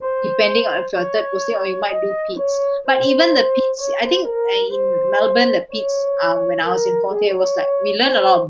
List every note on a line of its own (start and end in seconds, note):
0.01 0.93 C5
0.93 1.86 C#5
1.86 2.34 D#5
2.36 2.83 C#5
2.85 3.78 C5
3.78 4.01 C#5
4.03 4.24 C5
4.24 4.69 A#4
4.69 5.64 C5
5.69 6.63 C#5
6.63 7.08 A#4
7.08 7.28 G#4
7.28 7.99 C#5
8.01 8.47 C5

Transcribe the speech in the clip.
depending on if you're third posting or you might do PEDS. But even the PEDS, I think uh, in Melbourne, the PEDS, um, when I was in fourth year, was like we learned a lot of